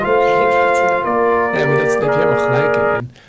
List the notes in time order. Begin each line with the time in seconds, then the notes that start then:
0.00 A3 F4 C5 F5
1.03 A#3 A#4 D5
1.53 G4
2.01 G#4 D5
2.07 A#4